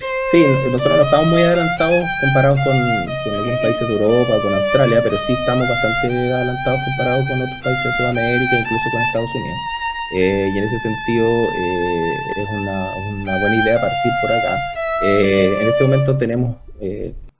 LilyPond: \new Staff \with { instrumentName = "violin" } { \time 4/4 \tempo 4 = 118 c''4. d''8 dis''4 f''8 g''16 gis''16 | g''4 f''4 dis''2 | d''2 dis''4 f''4 | g''2. f''4 |
g''4 a''4 ais''2 | a''1~ | a''2 g''4 f''4~ | f''4 e''4 d''2 | }